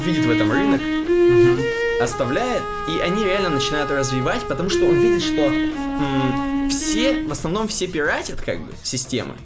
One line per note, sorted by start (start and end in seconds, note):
0.00 0.51 D#4
0.51 0.77 C#4
0.78 1.04 D#4
1.06 1.57 F4
1.57 2.09 A#4
2.10 4.71 G#4
4.71 5.20 F4
5.20 5.72 D#4
5.75 6.79 C#4
6.80 7.33 D#4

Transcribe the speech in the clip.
видит в этом рынок, Мгм. оставляет, и они реально начинают развивать, потому что он видит, что все, в основном все пиратят, как бы, системы.